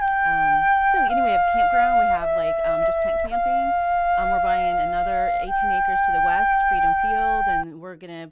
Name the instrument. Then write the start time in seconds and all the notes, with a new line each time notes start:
flute
0.00 G5
1.09 F5
2.19 E5
3.30 F5
5.45 G5